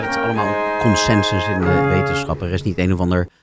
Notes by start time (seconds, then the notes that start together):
0.00 A#3 C#4 A#4 G5
0.34 G#3 D#4 C5 G#5
1.61 C#3 C#4 G#4 F5